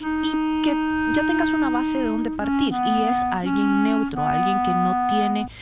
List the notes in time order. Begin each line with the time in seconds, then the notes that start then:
0.00 D#4
2.39 C#4
2.69 B3
3.42 C#4
4.13 B3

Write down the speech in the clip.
y que ya tengas una base de dónde partir y es alguien neutro, alguien que no tiene